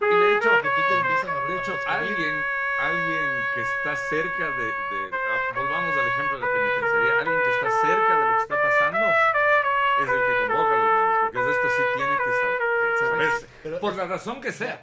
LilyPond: \new Staff \with { instrumentName = "trumpet" } { \time 4/4 \tempo 4 = 143 gis'4 ais'8 cis''4 c''8 cis''4~ | cis''1~ | cis''1~ | cis''16 c''4 cis''2 b'8.~ |
b'16 ais'4 b'4 a'4.~ a'16~ | a'16 d''4 e''4 d''8. cis''4 | b'4 a'2 b'4~ | b'8 cis''8 b'4 ais'2 | }